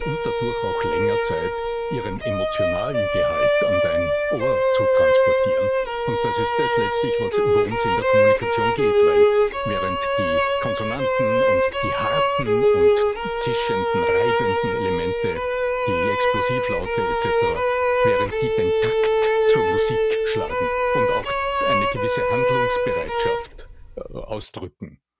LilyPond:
\new Staff \with { instrumentName = "violin" } { \time 4/4 \tempo 4 = 82 ais'2. dis''4 | d''2 c''2 | ais'2 gis'8 ais'8 c''8 ais'8 | gis'4 cis''2 c''4 |
cis''4 gis'4 ais'2~ | ais'4 b'2 ais'4 | b'4 a'2. | b'4 cis''4 b'4. ais'8 | }